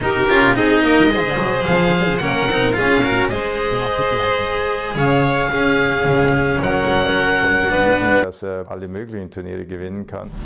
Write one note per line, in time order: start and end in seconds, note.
0.00 0.28 D#4
0.00 0.29 D#4
0.00 0.56 G4
0.00 0.55 A#4
0.29 0.55 C#4
0.29 0.55 F4
0.55 0.82 C4
0.55 1.10 D#4
0.55 0.83 G#4
0.55 1.64 D#5
0.82 1.08 A#3
0.82 1.11 A#4
1.08 1.35 G#3
1.08 2.20 G#4
1.08 2.21 C5
1.37 1.65 F#3
1.64 2.20 F3
1.64 2.17 F5
2.17 2.47 A#3
2.17 2.48 C#4
2.17 2.76 A#4
2.17 2.72 F#5
2.48 2.76 C4
2.48 2.72 D#4
2.72 3.00 F4
2.72 3.02 G#4
2.72 3.28 F5
2.79 3.31 C#4
3.02 3.29 F#4
3.02 3.30 A#4
3.29 4.95 G#3
3.29 5.49 G#4
3.29 4.95 C5
3.29 4.94 D#5
4.95 5.50 C#3
4.95 5.50 C#5
4.95 6.61 F5
5.50 7.69 C#4
5.50 6.04 C#4
5.50 6.61 G#4
6.04 6.59 C#3
6.61 7.70 F#3
6.61 7.71 A#4
6.61 8.24 F#5
7.69 8.24 B3
7.69 8.24 D4
7.69 8.24 B4